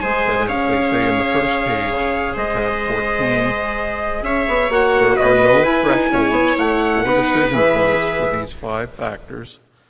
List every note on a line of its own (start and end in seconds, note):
0.00 0.47 G#3
0.00 4.70 G#4
0.00 0.47 C5
0.00 0.47 G#5
0.47 1.88 C#4
0.47 2.33 C#5
0.47 2.35 F5
1.90 2.36 C#3
2.33 4.22 G#3
2.33 4.21 C5
2.33 4.23 D#5
4.22 4.45 C#4
4.22 5.14 C#5
4.22 4.70 E5
4.47 4.69 B3
4.69 5.16 A#3
4.69 5.64 F#4
4.69 5.16 F#5
5.14 5.63 B3
5.14 6.08 B4
5.14 5.63 D#5
5.63 5.85 E4
5.63 7.05 E4
5.63 6.57 G#5
5.85 6.08 D#4
6.11 6.30 C#4
6.11 7.04 C#5
6.30 6.54 B3
6.58 7.05 A3
6.58 7.51 F#5
7.04 7.52 B3
7.04 7.52 D#4
7.04 8.44 B4
7.52 8.46 E3
7.52 8.47 G#4
7.52 8.47 E5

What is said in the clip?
that, as they say in the first page at tab 14, there are no thresholds or decision points for these five factors,